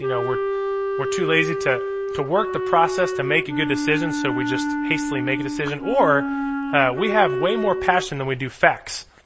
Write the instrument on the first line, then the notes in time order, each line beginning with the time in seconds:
clarinet
0.00 G4
2.31 F#4
3.46 D4
5.77 C#4
6.93 F#4